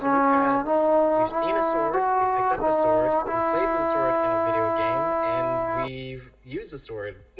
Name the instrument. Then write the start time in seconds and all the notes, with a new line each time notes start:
trombone
0.00 C#4
0.64 D#4
1.30 E4
1.93 F#4
2.60 D#4
3.26 E4